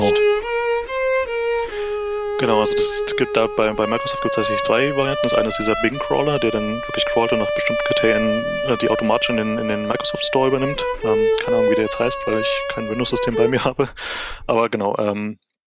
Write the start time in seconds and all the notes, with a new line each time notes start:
0.00 G#4
0.42 A#4
0.87 C5
1.26 A#4
1.70 G#4
3.81 C#5
5.04 D5
5.48 E5
5.93 D5
10.57 C#5
10.76 B4
11.01 A4
11.42 B4
11.83 C#5
13.10 B4
13.33 A4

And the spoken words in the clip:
schlecht. Genau, also das gibt da bei, bei Microsoft gibt es tatsächlich zwei Varianten. Das eine ist dieser Bing Crawler, der dann wirklich crawlt und nach bestimmten Kriterien äh, die automatisch in den, in den Microsoft Store übernimmt. Ähm, keine Ahnung, wie der jetzt heißt, weil ich kein Windows-System bei mir habe. Aber genau, ähm,